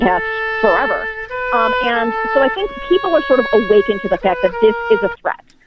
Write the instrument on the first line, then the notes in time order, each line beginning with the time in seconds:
oboe
0.00 A4
1.29 B4
1.93 A4
2.58 C#5
4.21 B4
4.52 A#4